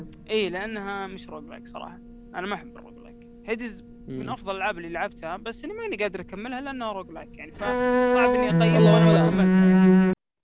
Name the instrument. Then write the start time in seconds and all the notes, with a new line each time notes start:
cello
0.00 A#3
7.64 B3
8.49 E3
9.30 F#3